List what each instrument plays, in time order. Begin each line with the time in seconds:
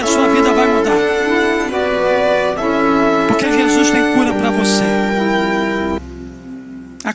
0.00 double bass C#4, saxophone E4, viola A4, violin E5
0.84 saxophone D4, double bass D4, violin F#5
1.27 saxophone E4
1.68 double bass B3, saxophone F#4, viola B4, violin D5
2.57 double bass C#4, saxophone E4, viola A4, violin E5
3.41 saxophone D4, double bass D4, violin F#5
4.29 double bass G3, viola A#4, violin G5
5.15 saxophone E4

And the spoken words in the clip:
e a sua vida vai mudar. Porque Jesus tem cura para você. A